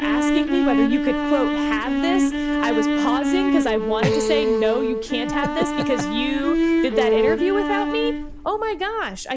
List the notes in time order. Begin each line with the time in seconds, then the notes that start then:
0.00 D4
0.47 C#4
0.89 D4
1.84 C#4
2.31 D4
3.21 C#4
3.64 A3
5.09 D4
6.43 E4
6.92 A3
7.37 D4